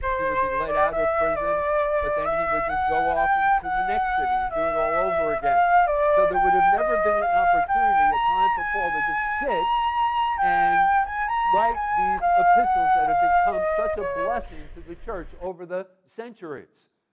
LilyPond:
\new Staff \with { instrumentName = "flute" } { \time 4/4 \tempo 4 = 133 c''4. d''8 e''4 d''4~ | d''4 e''4 fis''4 g''4 | fis''2 e''2 | f''4 d''4 g''4 dis''4 |
f''4 g''4 ais''4 gis''4~ | gis''4 ais''2 g''4~ | g''8 gis''8 ais''4 gis''4 f''4 | fis''4 f''4 dis''4 cis''4 | }